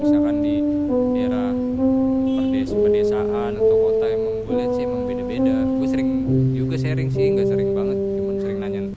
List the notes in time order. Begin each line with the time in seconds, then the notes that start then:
0.00 D4
0.88 B3
1.77 C4
2.70 G#3
3.57 A3
4.49 B3
5.36 C4
6.27 C3
7.14 G3